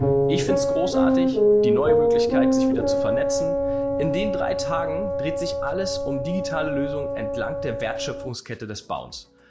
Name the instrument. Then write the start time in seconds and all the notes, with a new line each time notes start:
tuba
0.00 C#3
0.47 C#4
0.92 C4
1.34 G#3
1.86 A#3
2.30 C4
2.78 C#4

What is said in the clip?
Ich find's großartig, die neue Möglichkeit, sich wieder zu vernetzen. In den drei Tagen dreht sich alles um digitale Lösungen entlang der Wertschöpfungskette des Bauens.